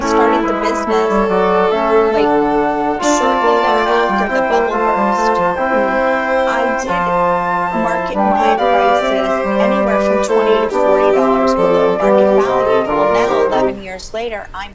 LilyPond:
<<
  \new Staff \with { instrumentName = "flute" } { \time 4/4 \tempo 4 = 140 a'4 b'4 cis''4 d''4 | e''4 fis''2 a''4~ | a''4 g''2 a''4~ | a''4 g''2. |
a''2. g''4 | f''4 e''4 d''2 | c''4 d''4 e''4 d''4~ | d''4 dis''4 d''4 c''4 | }
  \new Staff \with { instrumentName = "violin" } { \time 4/4 e'2 a'2~ | a'2. d''4~ | d''2 c''2~ | c''1~ |
c''2. b'8 cis''8 | d''4. c''4. b'4 | a'4 g'2 a'4 | g'4. a'8 ais'4. a'16 g'16 | }
  \new Staff \with { instrumentName = "trombone" } { \time 4/4 cis'4 e'2 fis'4 | cis'4 d'2 f'4~ | f'2 e'4 f'4~ | f'4 e'2. |
f'2 e'4 d'4 | g'1 | e'4 d'4 c'2 | b4 c'4 f'4 g'8 dis'8 | }
  \new Staff \with { instrumentName = "bassoon" } { \time 4/4 a4 gis4 a8 g8 fis4 | a4 d2 d'8 c'8 | ais8 a8 ais8 g8 c'8 ais8 a8 g8 | a8 f8 c'2. |
f2. g8 a8 | b4 c'4 g2 | a4 b4 c'4 f4 | g4 c4 d8 ais,8 dis8 c8 | }
>>